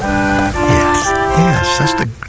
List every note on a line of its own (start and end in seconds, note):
0.00 0.51 G3
0.00 0.52 D4
0.00 0.52 B4
0.00 0.51 G5
0.52 1.04 D4
0.52 1.03 F4
0.52 1.29 D5
0.52 1.04 A5
1.03 1.53 E4
1.03 1.54 G4
1.03 1.53 G5
1.29 2.04 C5
1.53 2.04 F4
1.53 1.79 F4
1.53 2.04 A5
1.79 2.04 E4